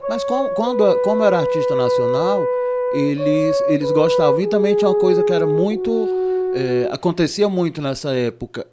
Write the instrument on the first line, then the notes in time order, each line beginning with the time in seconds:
horn
0.00 C#5
0.63 B4
3.16 C#5
3.80 B4
4.41 G#4
5.70 F#4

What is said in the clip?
Mas com- quando, como eu era artista nacional, eles, eles gostavam. E também tinha uma coisa que era muito. é, acontecia muito nessa época.